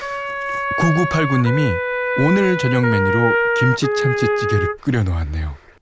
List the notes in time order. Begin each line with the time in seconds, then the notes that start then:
0.00 C#5
1.45 B4
2.82 A#4
3.82 G#4